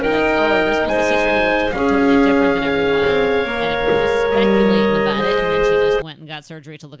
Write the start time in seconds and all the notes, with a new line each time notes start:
0.00 D#4 A#4 G5
0.86 G#3 C5 G#5
1.71 C#4 G#4 F5
2.61 G#4 C#5
3.05 C4
3.45 A#3 A#4
3.90 G#3
4.31 G3 D#5
5.16 G#3 G#4 C5